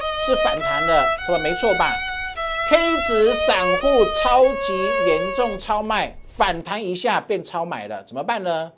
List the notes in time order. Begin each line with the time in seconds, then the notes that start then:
0.00 D#5
0.59 E5
1.17 F#5
2.36 E5
3.24 D#5
3.53 C#5
3.80 D#5
4.43 C#5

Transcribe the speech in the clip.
是反弹的，对吧？没错吧？K 值散户超级严重超卖，反弹一下变超买了，怎么办呢？